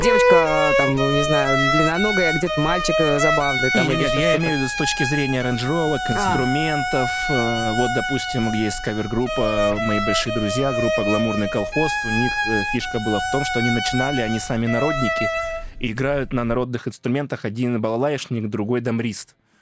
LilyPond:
\new Staff \with { instrumentName = "violin" } { \time 4/4 \tempo 4 = 123 b'4 cis''4 dis''4 e''4 | fis''4 dis''4. e''8 fis''4 | dis''4 gis''2 fis''4~ | fis''1~ |
fis''2. dis''4 | e''4 dis''2. | gis''2~ gis''16 fis''4.~ fis''16~ | fis''2 e''2 | }